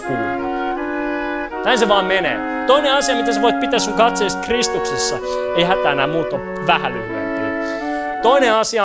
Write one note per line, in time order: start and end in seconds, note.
0.00 0.74 C#4
0.00 1.49 F4
0.00 0.37 G#4
0.00 0.39 F5
0.37 0.74 A#4
0.37 0.75 F#5
0.74 1.48 D4
0.74 1.49 B4
0.74 1.49 G#5
1.49 2.22 D#4
1.49 2.24 F#4
1.49 2.23 A#4
1.49 2.98 F#5
2.22 2.96 C4
2.22 2.98 D#4
2.22 3.72 G#4
2.98 4.46 C#4
2.98 3.74 C#4
2.98 3.72 F5
3.73 4.45 F#3
3.73 4.47 A#4
3.73 5.21 F#5
4.45 5.18 A#3
4.45 7.04 F#4
4.45 5.21 C#5
5.18 6.29 B3
5.18 6.32 B4
5.18 6.31 D5
6.31 7.05 F#3
6.31 8.53 A4
6.31 7.05 C#5
7.04 7.79 C#4
7.04 7.79 E4
7.04 7.80 E5
7.79 8.16 D4
7.79 8.17 D4
7.79 8.53 F#5
8.17 8.53 C#4
8.17 8.53 E4